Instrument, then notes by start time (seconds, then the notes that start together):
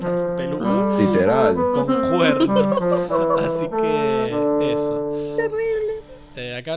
bassoon
0.00 F3
0.62 G3
1.25 A3
1.54 B3
1.86 C4
2.46 G3
2.79 F3
3.07 E3
3.70 A3
4.28 D3